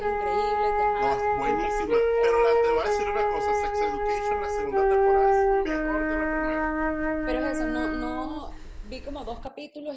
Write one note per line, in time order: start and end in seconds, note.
0.00 1.87 G#4
1.88 2.82 A#4
2.83 4.70 G#4
4.71 5.65 G4
5.65 8.46 D#4